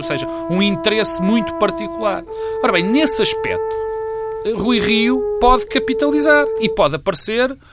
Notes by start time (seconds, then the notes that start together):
0.00 E4
2.26 A4
4.53 G#4
5.67 A4